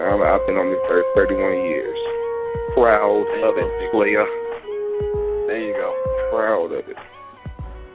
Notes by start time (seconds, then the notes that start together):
0.00 C5
1.84 A#4
4.63 G#4
5.57 C5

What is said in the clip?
I've been on this earth 31 years. Proud of it, player. There you go. Proud of it.